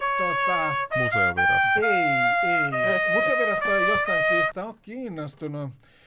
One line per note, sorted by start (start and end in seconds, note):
0.00 0.89 C#5
0.90 1.11 D#5
1.11 1.33 F5
1.36 1.81 G5
1.81 2.71 F5
2.71 3.60 D#5
3.60 4.05 D5
4.05 4.50 D#5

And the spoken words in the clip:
tota, Museovirasto. ei, ei. Museovirasto ei jostain syystä ole kiinnostunut,